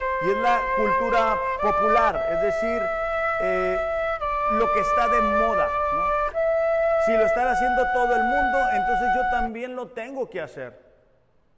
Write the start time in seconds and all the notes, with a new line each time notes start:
0.00 C5
1.58 D5
2.12 E5
4.19 D5
6.33 E5
7.37 F#5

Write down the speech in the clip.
y es la cultura popular, es decir, eh, lo que está de moda, ¿no? Si lo está haciendo todo el mundo, entonces yo también lo tengo que hacer.